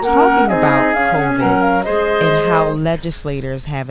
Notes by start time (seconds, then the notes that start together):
0.00 A#3 C#4 A#4 F#5
0.48 C4 D#4 G#4 D#5
0.94 C#4 F5
1.17 F#5
1.29 G#5
1.40 F#3 A#4 F#5
1.62 F5
1.83 G#3 G#4 C5 D#5